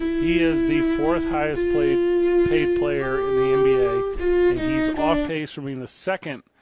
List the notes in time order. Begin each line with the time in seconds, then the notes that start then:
0.00 E4
1.55 F4
3.00 G4
4.19 F4
4.56 D#4
4.97 D4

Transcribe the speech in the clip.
He is the fourth highest played paid player in the NBA, and he's off pace from being the second